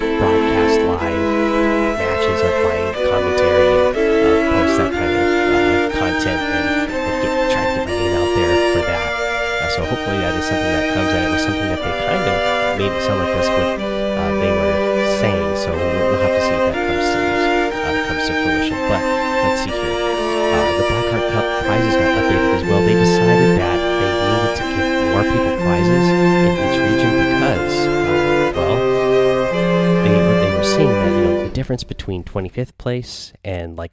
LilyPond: <<
  \new Staff \with { instrumentName = "violin" } { \time 4/4 \tempo 4 = 61 a'4 e''2 d''4 | e''4 f''4 g''4 a''4 | ais''4 f''4 g''2 | f''4 dis''4 d''2 |
dis''4 f''4 g''4 a''4 | ais''4. g''4. a''4 | g''2 a''4 g''4 | f''4 dis''4 d''2 | }
  \new Staff \with { instrumentName = "violin" } { \time 4/4 e'4 b'4 c''4 b'4 | a'8 b'16 g'16 ais'2 c''4 | d''2 dis''2 | d''4 c''4 b'2 |
c''4 ais'2 c''4 | d''2 c''8 ais'8 a'4 | d''4 c''2.~ | c''8 b'8 c''2 b'4 | }
  \new Staff \with { instrumentName = "viola" } { \time 4/4 c'4 e'4 a'4 fis'4 | e'4 f'4 dis'2 | f'4 ais'2. | g'1~ |
g'4 f'4 dis'2 | f'2 e'4 f'4~ | f'4 e'4 f'4 e'4 | f'4 g'4 gis'4 g'8 f'8 | }
  \new Staff \with { instrumentName = "cello" } { \time 4/4 a4 gis4 a4 b4 | cis'4 d'4 dis'8 d'8 c'4 | ais2 dis'2 | b4 c'4 g2 |
c'4 d'4 dis'4 c'4 | ais8 a8 ais4 c'4 f4 | ais4 c'4 f4 c4 | d4 c4 f4 g4 | }
>>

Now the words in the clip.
broadcast live matches of my commentary and uh, post that kind of uh, content and uh, get try to get my name out there for that. Uh, so hopefully that is something that comes. That it was something that they kind of made it sound like that's what uh, they were saying. So we'll, we'll, have to see if that comes to news, uh, comes to fruition. But let's see here. the Blackheart Cup prizes got updated as well. They decided that they needed to give more people prizes in each region because, well they were they were seeing that you know the difference between 25th place and like